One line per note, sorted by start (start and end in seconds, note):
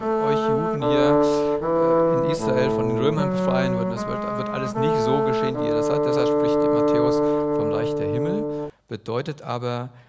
0.00 0.78 A3
0.80 1.59 D3
1.60 2.37 E3
2.37 3.15 A2
3.15 3.94 F#3
3.94 4.73 G#3
4.73 5.52 A3
5.53 8.68 D3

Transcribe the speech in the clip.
euch Juden hier äh, in Israel von den Römern befreien würden. Das wird, wird alles nicht so geschehen, wie ihr das hat. Deshalb spricht Matthäus vom Reich der Himmel, bedeutet aber